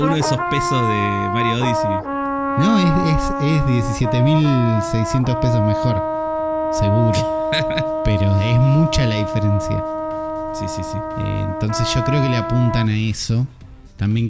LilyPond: \new Staff \with { instrumentName = "trombone" } { \time 4/4 \tempo 4 = 149 cis'8 dis'8 f'2. | dis'4 cis'2.~ | cis'2 dis'4 e'4~ | e'4 dis'2.~ |
dis'1~ | dis'1~ | dis'1~ | dis'4 e'2. | }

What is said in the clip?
uno de esos pesos de Mario Odyssey. No, es, es, es 17.600 pesos mejor. Seguro. Pero es mucha la diferencia. Sí, sí, sí. Eh, entonces yo creo que le apuntan a eso. También